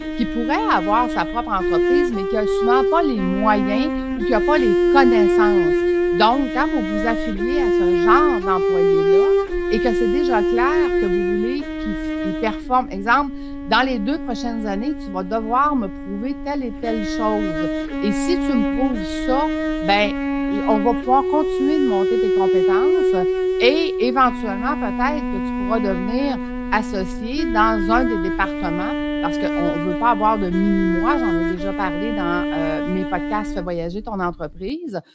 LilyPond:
\new Staff \with { instrumentName = "viola" } { \time 4/4 \tempo 4 = 57 dis'4. f'8 g'4 c'4 | f'2 dis'4 f'4 | g'4 f'2 dis'4 | cis'1 |
dis'4 cis'4 dis'4 cis'4 | fis'2. b4~ | b2 e'4 d'4~ | d'4 e'4 d'2 | }